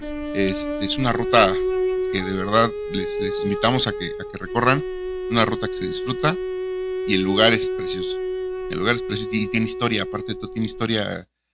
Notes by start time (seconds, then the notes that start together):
0.00 D4
1.10 F#4
2.18 G#4
4.45 F#4